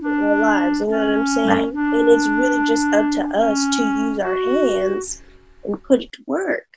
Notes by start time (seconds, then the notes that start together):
0.00 D4
0.88 C#4
1.72 D4
3.35 C#4
4.20 F#4